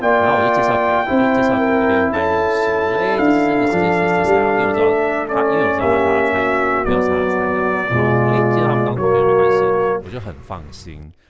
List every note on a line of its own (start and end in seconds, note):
0.00 1.05 A#3
0.00 1.05 F4
0.00 1.07 D5
0.00 2.12 G5
1.05 2.11 C4
1.05 3.68 E4
1.05 1.58 C5
1.58 2.10 A#4
2.11 3.16 C#4
2.11 5.79 A4
2.11 3.17 A5
3.17 3.70 D4
3.17 4.74 F5
3.70 4.23 F3
3.70 5.28 D4
4.25 4.75 G3
4.74 5.80 A3
4.74 5.26 E5
5.28 6.85 C#4
5.28 5.79 D5
5.79 6.85 A#3
5.79 6.32 G4
5.79 6.84 E5
6.34 7.89 F#4
6.84 7.90 F#3
6.84 7.89 B3
6.84 8.95 D5
7.89 8.95 B2
7.89 8.97 G#3
7.89 8.94 F4
8.95 10.02 F#3
8.95 10.03 A#3
8.95 10.00 F#4
8.95 10.02 C#5